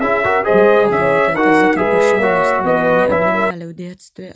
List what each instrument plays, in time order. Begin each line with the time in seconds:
0.00 tuba C#4, trombone E4, horn G#4, trumpet E5
0.23 trombone F#4, horn A#4
0.43 tuba G#3, trombone G#4, horn C5, trumpet D#5
0.90 tuba C#4, horn C#5, trumpet E5
1.34 tuba D#4, trombone F#4, horn A#4, trumpet F#5
1.76 tuba G#3, trombone G#4, horn B4, trumpet E5
2.18 tuba A#3, trombone F#4, horn C#5
2.63 tuba B3, horn B4, trumpet D#5
3.08 tuba C#4, trombone E4, trumpet E5
3.33 horn A#4